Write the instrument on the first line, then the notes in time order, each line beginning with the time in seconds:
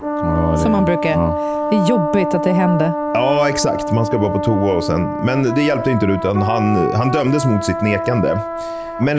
trombone
0.00 D4
5.45 E4
6.34 F#4
7.24 E4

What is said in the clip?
Ja, det- som man brukar. ja. Det är jobbigt att det hände. Ja, exakt. Man ska bara på toa och sen. Men det hjälpte inte utan han, han dömdes mot sitt nekande. Men